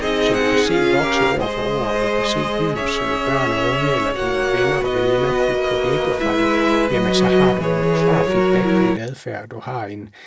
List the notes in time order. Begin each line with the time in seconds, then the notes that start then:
0.00 C4 D#4 G#4 D#5
0.33 F#5
0.65 C#4 F4 F5
1.02 G4 A#4
1.39 G#3 G#4 C5 D#5
2.75 C#4 C#5 E5
4.13 A#3 F#4 F#5
4.81 B3 B4 D#5
5.50 A#3
6.19 G#3 E4 E5
6.90 F#3 F#4 D#5
7.57 E3 G#4 C#5
8.26 F#3 F#4 A#4
8.63 E4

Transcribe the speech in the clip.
som du kan se vokse år for år, og du kan se byens øh, børn og unge eller dine venner og veninder kunne plukke æbler fra det, jamen så har du en klar feedback på dit adfærd, du har en,